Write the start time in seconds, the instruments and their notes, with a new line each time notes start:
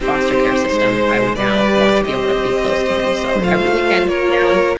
0.00 cello C4, viola D#4, violin G4 C5
0.68 cello G#3, violin C5
1.35 cello G3, viola G4, violin B4 D5
2.04 cello C4, violin C5 D#5
3.39 cello A3, viola F4, violin F5
4.07 cello A#3, violin A#4 C#5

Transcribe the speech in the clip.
foster care system, I would now want to be able to be close to him. So Right. every weekend down